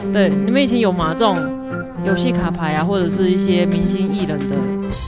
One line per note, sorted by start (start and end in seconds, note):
0.00 0.98 G3
0.99 1.95 C4
1.95 2.94 F3
2.99 4.93 G3